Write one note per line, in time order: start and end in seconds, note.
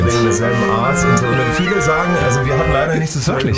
0.00 0.20 A#3
0.00 0.41 F4
0.00 0.80 A#4
0.00 0.40 D5
0.20 0.40 G#3
0.41 0.84 G3
0.41 0.82 G4
0.41 0.82 D#5
0.80 1.23 F3
0.80 1.23 G#4
0.80 1.01 C5
0.80 1.21 F5
1.01 1.21 D5
1.21 1.64 D#3
1.21 2.05 A#4
1.21 1.62 D#5
1.21 1.63 G5
1.64 2.05 A#3
1.64 2.45 D5
1.64 2.03 F5
2.03 2.46 B3
2.03 2.87 G4
2.03 2.44 G5
2.45 2.87 C4
2.45 2.86 C5
2.45 2.87 D#5